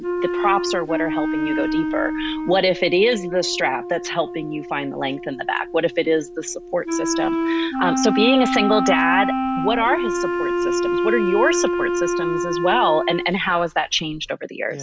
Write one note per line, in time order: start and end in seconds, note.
0.00 0.86 F4
0.86 2.56 D#4
2.56 6.85 F4
6.85 7.70 E4
7.70 9.85 C4
9.85 13.28 F4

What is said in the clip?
the props are what are helping you go deeper? What if it is the strap that's helping you find the length in the back? What if it is the support system? Um, so, being a single dad, what are his support systems? What are your support systems as well? And, and how has that changed over the years?